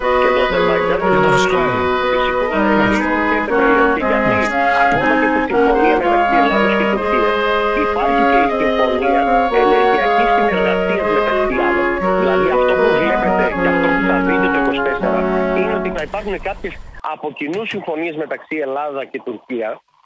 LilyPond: <<
  \new Staff \with { instrumentName = "flute" } { \time 4/4 \tempo 4 = 120 dis''4 cis''2 dis''4~ | dis''2 b'4 cis''4 | dis''4 f''4 gis''4 fis''4 | f''4 dis''2. |
f''4 dis''4 f''4 fis''4 | f''4 dis''2 cis''4~ | cis''4 dis''2 cis''8 b'8 | ais'4 gis'4 fis'2 | }
  \new Staff \with { instrumentName = "oboe" } { \time 4/4 b'2 ais'4 b'4~ | b'4 ais'4 gis'4 fis'4 | gis'2. ais'8 c''8 | cis''2 c''2 |
cis''4 dis''4 cis''2~ | cis''2 c''4 gis'4 | ais'4 b'4. ais'8 gis'4~ | gis'8 fis'4 f'8 cis'2 | }
  \new Staff \with { instrumentName = "clarinet" } { \time 4/4 fis'4 gis'4 fis'2~ | fis'4 dis'2 cis'4 | gis4 cis'4 dis'4 cis'8 dis'8 | f'8 cis'8 ais'4 gis'2~ |
gis'2. fis'4 | gis'4 ais'4 gis'8 fis'8 f'4 | fis'2 b4 cis'4~ | cis'2 a2 | }
  \new Staff \with { instrumentName = "bassoon" } { \time 4/4 b4 f4 fis4 b,4 | b4 g4 gis4 ais4 | c'4 cis'4 c'4 ais4 | gis4 g4 gis2 |
cis'4 c'4 cis'8 c'8 ais4 | gis4 fis4 gis4 cis4 | fis4 b8 ais8 gis8 fis8 f4 | fis4 cis4 fis2 | }
>>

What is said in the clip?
και του Αζερβαϊτζάν για το φυσικό αέριο. Φυσικού αερίου και πετρελαίου. Και γιατί ακόμα και στη συμφωνία μεταξύ Ελλάδος και Τουρκίας υπάρχει και η συμφωνία ενεργειακής συνεργασίας μεταξύ άλλων. Δηλαδή αυτό που βλέπετε και αυτό που θα δείτε το 24 είναι ότι θα υπάρχουν κάποιες από κοινού συμφωνίες μεταξύ Ελλάδα και Τουρκία